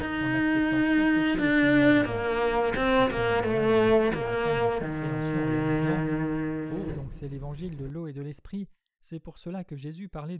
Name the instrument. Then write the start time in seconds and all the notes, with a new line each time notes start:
cello
0.00 D#4
1.38 D4
2.04 A#3
2.75 C4
3.10 A#3
3.43 A3
4.13 A#3
4.81 D#3